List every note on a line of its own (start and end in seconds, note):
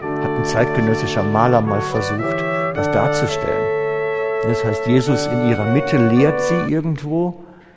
0.00 1.64 D3
0.00 1.64 A3
0.00 1.64 F#4
0.00 1.64 D5
1.64 2.18 F#3
1.64 2.19 F#4
1.64 1.89 A4
1.64 1.92 C#5
1.89 2.16 B4
1.89 2.18 D5
2.18 2.72 E3
2.18 2.75 G4
2.18 2.74 C#5
2.18 2.72 E5
2.72 3.27 D3
2.72 5.59 A4
2.72 3.27 D5
2.72 3.28 F#5
3.27 5.06 A3
3.27 5.05 C#5
3.27 5.05 E5
5.06 5.60 D3
5.06 5.60 D5
5.06 6.15 F#5
5.59 6.15 A#3
5.59 6.68 F#4
5.59 6.15 C#5
6.15 6.69 B3
6.15 6.69 B4
6.15 6.69 D5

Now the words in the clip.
hat ein zeitgenössischer Maler mal versucht, das darzustellen. Das heißt, Jesus in ihrer Mitte lehrt sie irgendwo,